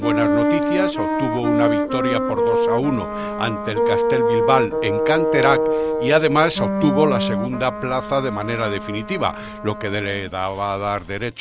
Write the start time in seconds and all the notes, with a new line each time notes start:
0.00 D4
0.93 D#4
1.42 D4
1.87 C4
2.34 A#3
2.81 G#3
3.74 A#3
4.69 D#3
6.55 G3
7.51 G#3